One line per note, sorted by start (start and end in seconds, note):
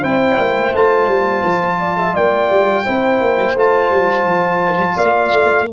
0.00 0.37 C4
0.00 0.72 E4
0.00 1.76 C5
0.00 0.74 G5
0.37 0.73 A#3
0.74 1.07 A3
0.74 2.85 F4
0.74 2.15 A5
1.07 1.43 G3
1.44 2.14 F3
1.79 1.96 D5
1.98 2.14 E5
2.14 2.50 A#3
2.14 2.84 D5
2.14 3.56 G5
2.50 2.85 G3
2.84 3.20 C4
2.84 3.55 E4
2.84 4.95 C5
3.20 3.55 A#3
3.55 3.90 A3
3.55 5.66 F4
3.55 4.97 A5
3.90 4.25 G3
4.25 4.95 F3
4.95 5.31 A#3
4.95 5.65 D5
4.95 5.66 F5
5.31 5.66 A3